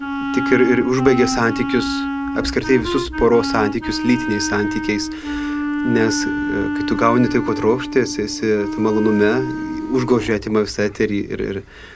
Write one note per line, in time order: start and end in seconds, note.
0.00 0.93 C#4
0.94 1.41 C4
1.41 2.59 C#4
2.60 2.83 D#4
2.83 3.06 F4
3.09 3.27 D#4
3.27 3.75 C#4
3.79 5.21 D#4
5.21 8.51 D4
8.51 10.37 D#4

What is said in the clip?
tik ir, ir užbaigia santykius, apskritai visus poros santykius lytiniais santykiais. Nes uh, kai tu gauni tai, ko trokšti, esi, esi tam malonume, užgožia atima visą eterį ir, ir